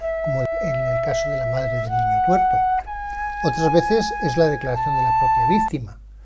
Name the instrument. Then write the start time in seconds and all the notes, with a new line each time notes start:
flute
0.00 E5
1.86 F#5
2.85 G#5
4.73 A5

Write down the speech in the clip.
como en el caso de la madre del niño tuerto. Otras veces es la declaración de la propia víctima,